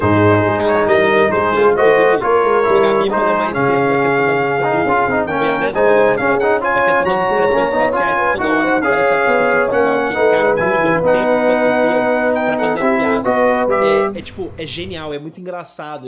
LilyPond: <<
  \new Staff \with { instrumentName = "trumpet" } { \time 4/4 \tempo 4 = 136 c''4. cis''8 dis''4 c''4 | dis''4 cis''2 c''4 | f''1 | g''4 gis''4 f''8 fis''8 gis''4 |
ais''2 gis''4 fis''4 | f''2 fis''2 | gis''4 fis''2. | g''8 fis''8 e''4 dis''4 e''4 | }
  \new Staff \with { instrumentName = "horn" } { \time 4/4 gis'2 ais'4 gis'4 | c''4 ais'2 gis'4~ | gis'1 | ais'4 c''4 gis'4 cis''4~ |
cis''2~ cis''8 b'8 ais'8 c''8 | cis''2. b'4~ | b'1~ | b'8 a'8 g'8 a'8 b'2 | }
  \new Staff \with { instrumentName = "trombone" } { \time 4/4 dis'2.~ dis'8 f'8 | fis'4 f'4 e'4 dis'4 | cis'2~ cis'8 dis'8 f'8 dis'8 | cis'4 dis'4 cis'8 dis'8 f'4 |
fis'4 cis'8 dis'8 f'4 fis'4 | gis'2 cis'4 dis'4 | e'4 dis'2.~ | dis'4 e'4 fis'4 g'4 | }
  \new Staff \with { instrumentName = "tuba" } { \time 4/4 gis,4 gis4 g4 gis4 | a4 ais8 gis8 g4 gis4 | cis2. cis'8 c'8 | ais4 gis4 cis'2 |
fis8 gis8 ais8 b8 cis'4 dis'4 | cis'4 b4 ais4 a8 gis8 | fis8 e8 b2.~ | b4 c'4 b4 g4 | }
>>